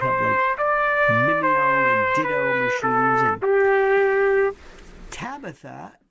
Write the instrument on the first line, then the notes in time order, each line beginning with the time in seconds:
trumpet
0.00 C5
0.58 D5
1.43 C5
2.23 B4
2.82 A4
3.42 G4